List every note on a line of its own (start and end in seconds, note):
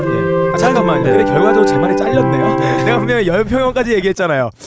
0.00 0.52 E3
0.00 0.55 G4
0.00 0.52 C5
0.00 1.05 C5
0.53 1.05 F3
0.53 0.80 F4
0.53 1.03 A4
0.80 1.06 E4
1.03 2.08 G3
1.03 2.10 D4
1.03 3.12 G4
1.03 2.05 B4
2.05 3.08 C5
2.11 3.15 C3
2.11 3.15 E4